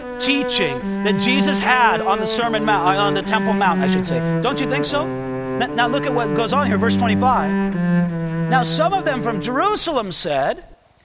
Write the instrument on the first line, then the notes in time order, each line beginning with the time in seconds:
cello
0.00 B3
0.80 G3
1.62 A3
2.41 D3
3.23 G3
3.64 F#3
4.05 E3
4.48 D3
4.88 C3
5.67 D3
6.50 G2
7.32 G3
7.73 F3
8.09 E3
8.90 D3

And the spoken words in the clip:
teaching that Jesus had on the Sermon Mount, uh, on the Temple Mount, I should say. Don't you think so? Now, now look at what goes on here, verse 25. Now, some of them from Jerusalem said,